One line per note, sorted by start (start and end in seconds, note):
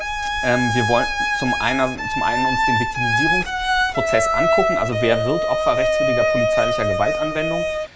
0.00 1.97 G#5
1.97 2.94 A5
2.94 3.43 G#5
3.46 3.94 F#5
3.94 4.92 E5
4.92 7.87 D#5